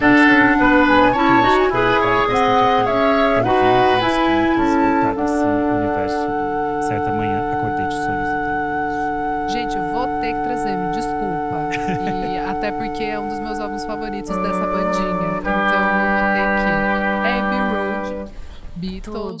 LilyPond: <<
  \new Staff \with { instrumentName = "flute" } { \time 4/4 \tempo 4 = 105 fis''4. gis''8 a''8. gis''4~ gis''16 | fis''4 e''4 fis''4 gis''4 | a''4 fis''2.~ | fis''1~ |
fis''1~ | fis''1~ | fis''4 d''2 b'4~ | b'1 | }
  \new Staff \with { instrumentName = "oboe" } { \time 4/4 a'4 b'4 cis''4 b'8 cis''8 | dis''4 cis''4 b'2 | a'1~ | a'1~ |
a'1~ | a'1~ | a'2. g'4~ | g'1 | }
  \new Staff \with { instrumentName = "clarinet" } { \time 4/4 d'2 e'8 fis'8 gis'4~ | gis'2 fis'4 e'4~ | e'4 d'2.~ | d'1~ |
d'1~ | d'1~ | d'1~ | d'1 | }
  \new Staff \with { instrumentName = "bassoon" } { \time 4/4 d'8 cis'8 b4 cis'8 dis'8 e'4 | c'4 cis'4 dis'4 e'4 | cis'4 d'2 d4~ | d1~ |
d1~ | d1~ | d4 fis2 g4~ | g1 | }
>>